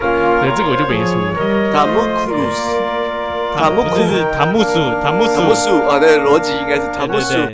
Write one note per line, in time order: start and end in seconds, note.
0.00 0.91 A#3
0.00 0.45 C#4
0.00 0.46 F4
0.00 0.45 A#4
0.45 0.88 F4
0.45 0.69 A#4
0.45 1.36 C#5
0.70 0.91 C5
0.88 1.36 F3
0.88 1.34 G#4
0.88 1.82 C#5
1.35 1.82 G3
1.35 1.80 A#4
1.35 2.28 D#5
1.81 2.27 A3
1.81 3.62 F4
1.81 2.26 C5
2.26 3.63 A#3
2.26 7.49 A#4
2.26 3.62 D5
3.62 3.86 F#3
3.62 4.08 A#3
3.62 4.08 D#5
3.86 4.09 F3
4.09 4.55 D#3
4.09 4.55 D#4
4.09 4.55 G5
4.55 7.49 A#3
4.55 7.05 D4
4.55 7.06 F5
7.05 7.49 C#4
7.05 7.49 F#5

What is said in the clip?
对，这个我就没出了。塔木库鲁斯。塔木库？是塔木苏，塔木苏，塔木苏啊，对，逻辑应该是塔木苏，